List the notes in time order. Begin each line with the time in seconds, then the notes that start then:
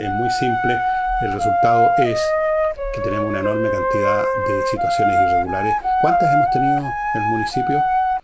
0.00 F#5
1.37 F5
2.04 D#5
2.76 C#5
3.42 C5
4.76 F5
5.46 G#5
5.82 F#5
6.11 F5
6.45 F#5
6.82 G#5
7.51 F#5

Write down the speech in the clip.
es muy simple, el resultado es que tenemos una enorme cantidad de situaciones irregulares. ¿Cuántas hemos tenido en el municipio?